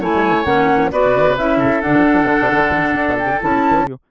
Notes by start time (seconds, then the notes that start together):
0.00 A3 E4 C#5 G#5
0.44 A#3 C#4 F#5
0.91 B3 F#4 B4 D5
1.36 C#4 E4 E5
1.58 A4
1.81 D4 F#5
2.25 D3
2.41 D4
2.52 D3
2.94 D4
3.18 G5
3.40 C#4 E4 A5